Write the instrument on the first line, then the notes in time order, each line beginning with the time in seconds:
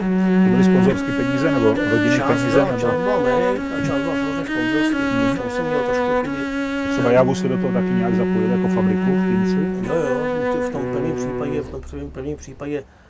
cello
0.00 F#3
0.92 C#4
1.76 D4
2.21 C#4
2.69 B3
3.56 C#4
4.47 D#4
4.92 C#4
5.36 B3
6.25 C#4
7.15 F#3
9.86 B3
10.74 B2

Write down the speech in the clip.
To byly sponzorské peníze nebo rodinné peníze? Byla, nebo? Část byla mých a část byla samozřejmě sponzorských. Hmm. To, v tom jsem měl trošku jakoby... Třeba ten... Javu si do toho taky nějak zapojili jako fabriku v Týnci? Jo, jo, v tom prvním případě, v tom prvním, prvním případě